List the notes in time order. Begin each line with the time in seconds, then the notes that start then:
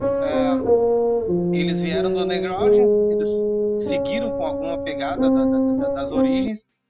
0.00 C#4
0.32 C4
0.65 A#3
1.27 F3
1.91 F#3
2.58 G#3
3.85 C#4
5.17 C4
5.77 C#4
6.14 C4